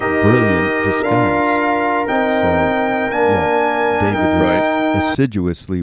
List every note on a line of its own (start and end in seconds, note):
0.00 1.02 D#4
0.00 1.03 G4
0.00 5.15 A#4
0.00 1.02 D#5
1.02 2.06 D4
1.02 2.07 F4
1.02 2.06 F5
2.07 3.10 C4
2.07 3.11 D#4
2.07 3.11 G5
3.10 4.14 A#3
3.10 4.14 D4
3.10 4.13 G#5
4.13 5.15 D#4
4.13 5.15 G5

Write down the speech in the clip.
Brilliant Disguise. So, yeah, David is right. assiduously